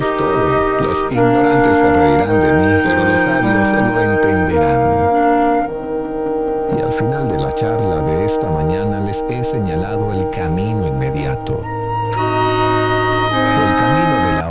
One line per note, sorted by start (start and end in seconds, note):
0.00 1.12 D#4
0.00 1.13 G4
0.00 12.12 A#4
0.00 1.10 D#5
1.13 2.26 A#3
1.13 2.25 D4
1.13 2.26 F5
2.25 2.83 D#3
2.25 5.08 D#4
2.25 4.53 G5
2.83 3.40 F3
3.41 3.92 G3
3.92 4.49 D#3
4.49 5.62 A#3
4.49 5.66 F5
5.10 5.66 D4
5.66 12.18 D#3
5.66 12.15 D#4
5.66 11.61 G5
11.61 13.29 A#5
12.15 13.31 D#4
12.15 13.29 F#4
12.15 14.41 D#5
13.29 14.41 C4
13.29 14.41 D#4
13.29 14.41 G#5